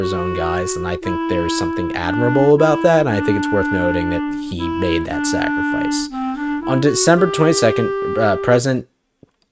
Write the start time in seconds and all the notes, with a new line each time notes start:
0.00 F#4
1.01 E4
2.01 D4
2.55 E4
3.06 D4
4.56 E4
5.09 D4
6.10 C4
6.35 D4
6.61 E4
6.84 F#4
7.14 G4